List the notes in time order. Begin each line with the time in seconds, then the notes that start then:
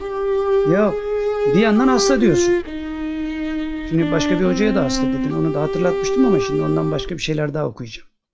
0.00 G4
0.86 G#4
1.74 G4
2.18 F4
2.66 D#4
3.99 D4
4.43 C4
5.29 G4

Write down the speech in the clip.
Ya bir yandan hasta diyorsun. Şimdi başka bir hocaya da hasta dedin. Onu da hatırlatmıştım ama şimdi ondan başka bir şeyler daha okuyacağım.